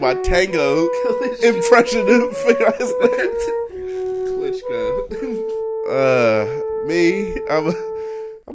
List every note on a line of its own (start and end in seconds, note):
0.01 0.47 F#4
0.49 1.38 B4
1.38 1.84 A#4
1.84 2.30 B4
2.30 2.76 C#5
2.77 3.23 B4
3.23 3.69 A#4
3.70 4.62 F#4
4.62 5.08 B4
5.10 8.43 A4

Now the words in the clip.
my tango impression to figure out his name. Klitschko. Uh, me, I'm, a, I'm